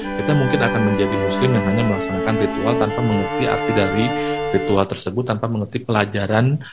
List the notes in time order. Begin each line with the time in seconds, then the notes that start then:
0.00 G3 D4 B4 G5
0.98 E5
1.91 A3 C#4 A4
2.85 D3 D4 F5